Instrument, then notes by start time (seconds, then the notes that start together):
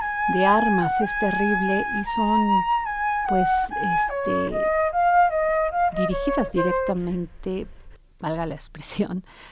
flute
0.00 G#5
0.81 F#5
1.02 G#5
2.04 A#5
2.85 G#5
3.25 F#5
3.70 G#5
4.09 C#5
4.51 D#5
4.92 F5
5.30 D#5
5.71 F5
5.93 D#5
6.10 C#5
6.55 C5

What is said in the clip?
de armas es terrible y son pues este dirigidas directamente, valga la expresión,